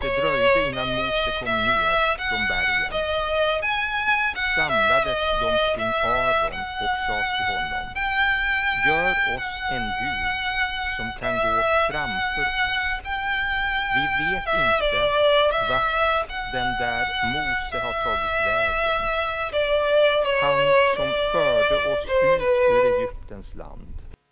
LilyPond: \new Staff \with { instrumentName = "violin" } { \time 4/4 \tempo 4 = 83 cis''4 dis''4 e''4 fis''4 | dis''4 gis''4 fis''8 e''8 dis''4 | e''4 fis''2 g''4~ | g''4 fis''2~ fis''8 e''8~ |
e''8 fis''4. g''2 | e''8 d''4 e''4 fis''4.~ | fis''8 e''2~ e''8 d''4 | cis''4 d''4. c''8 b'4 | }